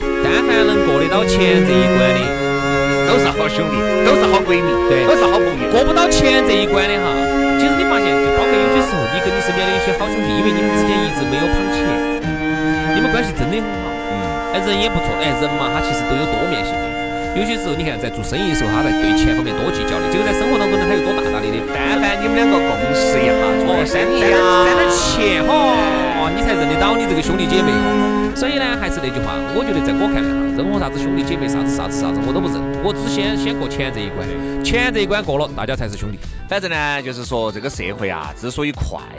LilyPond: <<
  \new Staff \with { instrumentName = "violin" } { \time 4/4 \tempo 4 = 54 cis''4. dis''8 f''4 dis''4 | cis''4 dis''4 f''2 | g''4 gis''2 g''4 | f''1~ |
f''8 g''4 gis''2 f''8~ | f''4. cis''4 dis''4 f''8~ | f''8 fis''4 e''2~ e''8~ | e''1 | }
  \new Staff \with { instrumentName = "violin" } { \time 4/4 gis'4 ais'8 c''8 cis''4 c''4 | ais'4 gis'2 cis''4~ | cis''4 c''4 ais'2~ | ais'1~ |
ais'4. gis'2~ gis'8 | ais'8 c''4 ais'4 gis'4.~ | gis'1~ | gis'1 | }
  \new Staff \with { instrumentName = "viola" } { \time 4/4 f'4 fis'4 gis'4. fis'8 | f'4 dis'4 cis'4 gis'4 | ais'4 dis'4 d'4 dis'4 | d'1~ |
d'8 dis'2. cis'8~ | cis'8 c'4 f'4 dis'4 cis'8~ | cis'8 c'4 cis'2~ cis'8~ | cis'1 | }
  \new Staff \with { instrumentName = "cello" } { \time 4/4 cis'4 fis4 cis4 gis4 | ais4 c'4 cis'4. c'8 | ais4 gis4 ais4 dis4 | ais1~ |
ais8 dis'4 c'2 cis'8~ | cis'8 a4 ais4 c'4 ais8~ | ais8 gis4 cis'2 cis8~ | cis1 | }
>>